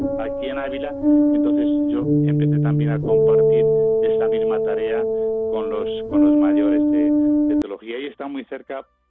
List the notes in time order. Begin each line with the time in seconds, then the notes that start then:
0.00 C#4
1.01 D4
2.01 D3
3.05 A3
6.10 D4